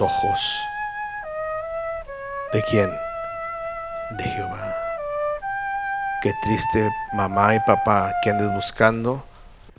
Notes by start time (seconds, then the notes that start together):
0.00 G5
0.39 G#5
1.23 D#5
1.61 E5
2.06 C#5
2.47 D#5
2.89 E5
4.13 F#5
4.59 E5
4.97 D5
5.41 G5
6.23 A5
7.07 G5
7.29 F5
7.48 G5
7.89 F5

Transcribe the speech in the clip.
ojos de quién? De Jehová. Qué triste mamá y papá que andes buscando